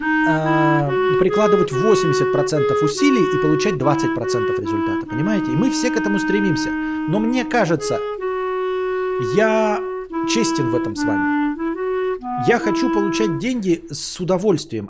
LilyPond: \new Staff \with { instrumentName = "clarinet" } { \time 4/4 \tempo 4 = 143 dis'4 e'4 fis'4 gis'4 | fis'2 gis'4 fis'4~ | fis'4 e'4 fis'4 e'4 | dis'1~ |
dis'2~ dis'8 gis'4 fis'8~ | fis'1 | e'2 d'4. e'8 | fis'4 b4 e'2 | }